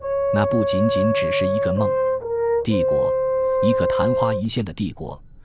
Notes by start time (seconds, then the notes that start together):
0.00 C#5
1.76 C5
2.21 A#4
2.70 C5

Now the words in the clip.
那不仅仅只是一个梦，帝国，一个昙花一现的帝国，